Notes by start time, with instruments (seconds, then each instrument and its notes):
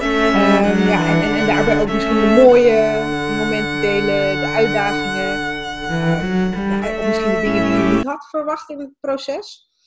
0.00 cello A3, viola C#4, violin A4 E5
0.33 cello G3
0.63 cello F#3, viola D4, violin F#5
0.96 cello E3
1.26 cello D3
1.87 cello A3, viola C#4, violin E5
2.48 cello D3, viola D4, violin F#5
5.89 cello E3
6.21 cello F#3
6.55 cello G3
6.81 cello A3, violin E5
7.43 cello A2, viola C#4
7.73 violin G4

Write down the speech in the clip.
Um, ja, en, en, en daarbij ook misschien de mooie momenten delen, de uitdagingen. Um, ja, of misschien de dingen die je niet had verwacht in het proces.